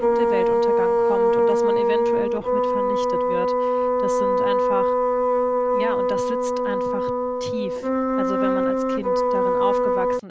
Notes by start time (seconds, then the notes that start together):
0.00 A#3
2.42 B3
7.81 C4
9.02 B3